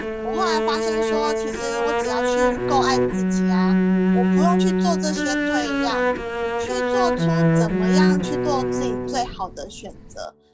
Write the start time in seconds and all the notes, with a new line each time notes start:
0.00 A3
1.55 A#3
2.04 B3
2.57 B2
3.11 F#3
5.15 D4
5.65 C#4
5.89 B3
6.16 A#3
6.67 B3
7.17 E3
7.70 F#3
8.22 B2